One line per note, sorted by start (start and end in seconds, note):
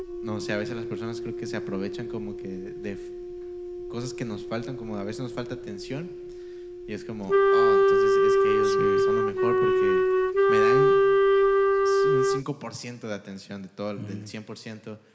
0.00 7.24 F4
7.28 9.33 G4
9.33 10.33 F#4
10.33 12.40 G4